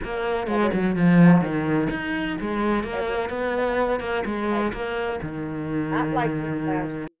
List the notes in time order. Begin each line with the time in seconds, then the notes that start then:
0.04 A#3
0.47 G#3
0.73 F#3
0.96 F3
1.41 D#3
1.90 D#4
2.40 G#3
2.83 A#3
3.29 B3
4.00 A#3
4.25 G#3
4.72 A#3
5.22 D#3